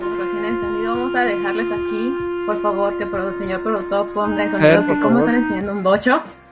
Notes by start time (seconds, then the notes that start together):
0.00 F4
4.21 D#4
4.67 D4
5.16 D#4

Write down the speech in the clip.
recién encendido, vamos a dejarles aquí, por favor, que el señor productor ponga el sonido Eh, que cómo están enseñando un bocho.